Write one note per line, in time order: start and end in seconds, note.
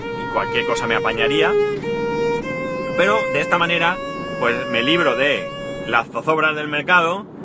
0.00 1.17 A#4
1.17 1.77 G#4
1.82 2.42 A#4
2.42 3.62 C5
3.62 5.99 C#5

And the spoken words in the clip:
y cualquier cosa me apañaría. Pero de esta manera, pues me libro de las zozobras del mercado,